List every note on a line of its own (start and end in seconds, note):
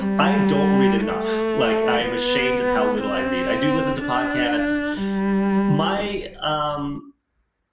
0.00 1.00 G3
1.00 2.00 A3
2.01 2.98 B3
2.98 3.98 C4
3.99 4.96 D4
4.96 5.96 G3